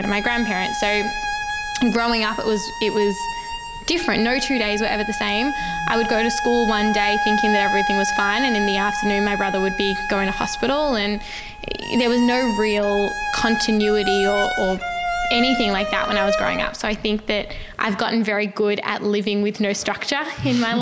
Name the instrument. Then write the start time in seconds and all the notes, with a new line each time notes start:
violin
0.00 G#5
1.98 A#5
3.97 G#5
11.81 A#5
12.82 G#5
13.79 F#5
14.80 F5
15.76 D#5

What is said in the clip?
to my grandparents. So growing up, it was it was different. No two days were ever the same. I would go to school one day thinking that everything was fine, and in the afternoon, my brother would be going to hospital, and there was no real continuity or, or anything like that when I was growing up. So I think that I've gotten very good at living with no structure in my